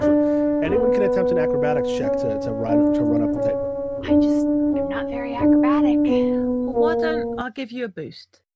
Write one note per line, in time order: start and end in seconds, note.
0.00 0.67 D4
0.69 2.01 B3
2.01 2.67 C#4
2.67 3.34 D4
3.35 4.02 C#4
4.07 4.72 D4
4.72 5.39 C#4
5.40 6.07 D4
6.07 6.73 B3
6.73 7.41 A#3